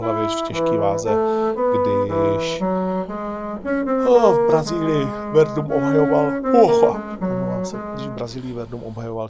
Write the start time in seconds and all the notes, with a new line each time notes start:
0.00 E4
0.51 E3
1.04 A3
1.55 B3
2.08 E3
2.59 F#3
3.07 G#3
3.64 C#4
3.85 C4
4.12 A#3
4.64 G#3
5.66 C#4
6.42 C4
6.66 A#3
6.91 G#3
7.20 F#3
7.71 G#3